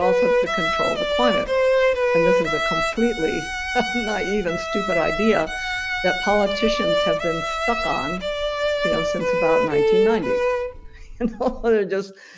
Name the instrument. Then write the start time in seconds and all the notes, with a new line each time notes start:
violin
0.00 B4
0.45 E5
0.95 D5
1.46 C5
1.94 B4
2.44 E5
2.96 F#5
4.48 E5
5.46 F#5
6.45 D5
7.19 E5
8.20 D5
9.19 B4
9.70 A4
10.22 B4